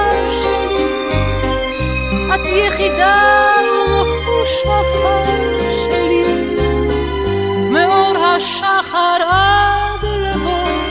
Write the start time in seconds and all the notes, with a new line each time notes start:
0.02 A#4
0.73 C5
2.48 D5
2.67 D#5
2.80 D5
3.20 C5
3.51 A#4
4.25 C5
5.28 A#4
6.36 G#4
7.06 G4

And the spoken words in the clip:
שלי. את יחידה ומחושפה שלי, מאור השחר עד לבוא